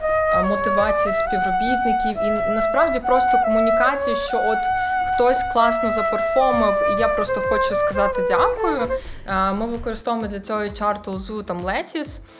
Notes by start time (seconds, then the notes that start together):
0.00 D#5
0.42 C#5
0.86 D5
1.06 E5
1.26 F#5
2.14 E5
3.02 F#5
3.43 E5
3.84 C#5
4.27 F#5
5.56 E5
6.40 D5
7.27 C5
7.70 D5
7.94 C5
8.12 B4
8.56 A4
8.76 B4
8.88 C5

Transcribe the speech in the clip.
мотивації співробітників і насправді просто комунікації, що от хтось класно заперформив, і я просто хочу сказати дякую. Ми використовуємо для цього HR тулзу там Lettis.